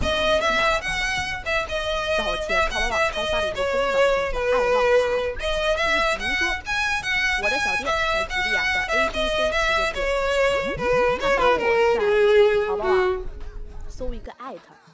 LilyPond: \new Staff \with { instrumentName = "violin" } { \time 4/4 \tempo 4 = 145 dis''4 e''4 fis''4. e''8 | dis''2 e''8 fis''8 e''8 dis''8~ | dis''8 cis''2 b'4.~ | b'4 dis''4 e''4 fis''4 |
gis''4 fis''4 gis''4 e''4 | fis''4. e''8 dis''4 e''4 | cis''2 b'4 cis''8 b'8 | ais'4 gis'2 fis'4 | }